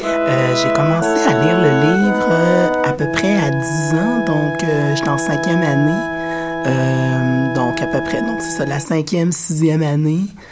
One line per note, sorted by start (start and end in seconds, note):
0.00 0.99 G#3
0.00 1.97 E4
0.00 1.01 B4
0.00 0.99 E5
0.99 1.97 A3
0.99 1.96 C#5
0.99 2.95 F#5
1.96 2.95 B3
1.96 2.95 D#4
1.96 8.85 B4
2.95 8.85 E3
2.95 8.85 E4
2.95 8.85 G#5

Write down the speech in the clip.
Euh, j'ai commencé à lire le livre à peu près à 10 ans, donc j'étais en cinquième année. Donc à peu près, donc c'est ça, la cinquième, sixième année